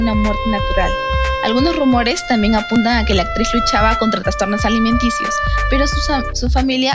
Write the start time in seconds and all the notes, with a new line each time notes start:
0.00 C5
2.09 F5
3.15 E5
4.23 D5